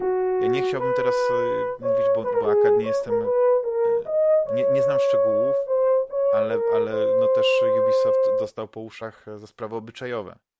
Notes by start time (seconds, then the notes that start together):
0.00 F#4
0.78 B4
1.82 C#5
2.23 B4
2.33 A#4
2.44 G#4
2.83 C#5
3.08 A#4
3.23 B4
3.63 A#4
4.05 D#5
4.46 C#5
5.66 C5
6.09 C#5
6.49 A#4
6.90 C5